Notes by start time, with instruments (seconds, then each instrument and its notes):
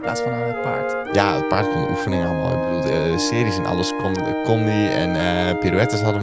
0.00 tuba A#3, trombone A#4, horn D5, trumpet F5
0.53 trombone G#4, horn C5
1.05 tuba D#4, trombone G4, horn A#4, trumpet G5
1.58 tuba D4, trombone F4
2.05 tuba C4, trombone D#4, horn C5, trumpet G#5
3.09 tuba D4, trombone F4, horn A#4
4.16 tuba D#4, trombone D#4, trumpet G5
5.18 horn G#4, trumpet F5